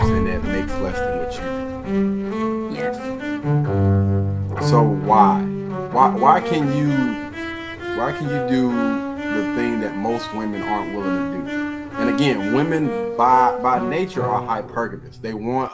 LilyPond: \new Staff \with { instrumentName = "double bass" } { \time 4/4 \tempo 4 = 131 a4 d'8 c'8 b4 c'4 | g4 a4 b8 c'8 d'8 d8 | g,2 d4 g4~ | g8 fis8 g8 a8 ais8 c'8 d'4 |
e'4 f'4 b4 cis'4 | d'2 dis'4 e'4 | cis'4 d'4 cis'4 d'4 | ais4 b4 fis4 b,4 | }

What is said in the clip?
saying that makes less than what you do? Yes. So why? Why why can you why can you do the thing that most women aren't willing to do? And again, women by by nature are hypergamous. They want